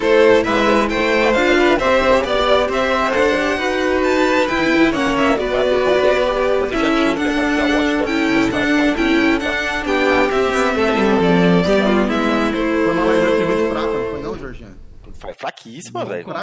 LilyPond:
<<
  \new Staff \with { instrumentName = "violin" } { \time 4/4 \tempo 4 = 134 c''4 e''4 g''4 f''4 | e''4 d''4 e''4 fis''4~ | fis''4 a''4 g''4 fis''8 e''8 | d''2. e''4 |
fis''2 g''4 fis''4 | g''4 fis''4 g''4 e''4~ | e''4 d''2 e''4 | c''1 | }
  \new Staff \with { instrumentName = "violin" } { \time 4/4 a'4 b'4 c''4. b'8 | c''4 d''4 c''2 | b'2. cis''4 | b'2. a'4~ |
a'1~ | a'2 g'2 | a'2 g'8 f'8 e'4~ | e'1 | }
  \new Staff \with { instrumentName = "viola" } { \time 4/4 e'2. f'4 | g'2. a'8 g'8 | fis'2 e'4 cis'4 | fis'2 g'4 e'4 |
d'2 e'4 d'4 | e'4 d'2 c'4~ | c'2 b2 | a1 | }
  \new Staff \with { instrumentName = "cello" } { \time 4/4 a4 gis4 a4 d'4 | c'4 b4 c'4 d'4 | dis'2 e'4 ais4 | b2. cis'4 |
d'2 cis'4 d'4 | cis'4 d'4 b4 c'8 b8 | a8 g8 f4 g4 gis4 | a1 | }
>>